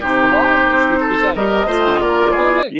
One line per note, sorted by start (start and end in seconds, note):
0.00 0.68 C3
0.00 1.33 D#4
0.00 0.99 G4
0.00 1.34 C5
0.70 1.35 C4
1.00 1.33 A4
1.34 1.66 G3
1.34 1.67 G4
1.34 1.66 A#4
1.34 2.00 D#5
1.66 1.99 A3
1.66 2.63 F4
1.66 1.99 C5
2.00 2.34 A#3
2.00 2.31 A#4
2.00 2.63 D5
2.31 2.63 B3
2.31 2.63 G#4